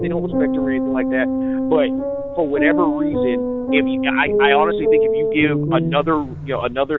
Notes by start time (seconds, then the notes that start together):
0.00 F3
0.32 C4
1.98 C#4
2.55 D4
3.12 B3
3.67 C4
4.25 G#3
4.82 A3
5.39 D3
5.66 E3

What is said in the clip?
they don't respect him or anything like that. But for whatever reason, if you, I I honestly think if you give another you know another